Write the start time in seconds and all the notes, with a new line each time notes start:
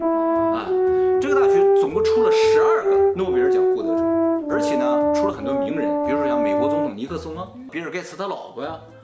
0.00 E4
0.65 F#4
1.25 G4
1.91 A4
2.82 G4
3.15 F#4
3.79 E4
4.40 D4
5.36 C#4
5.68 D4